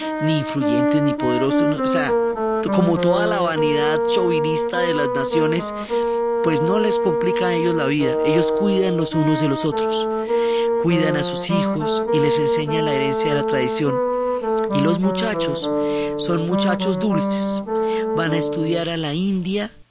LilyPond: \new Staff \with { instrumentName = "bassoon" } { \time 4/4 \tempo 4 = 102 dis'4 d'4 dis'8 d'8 c'8 ais8 | a8 g8 f4 ais2 | b4 ais8 gis8 ais2~ | ais4. dis2 dis'8~ |
dis'8 a4 ais4 f4 g8 | a8 ais4 a2 b8~ | b8 a8 g8 fis8 e8 d4. | g8 fis8 g4 a4 d4 | }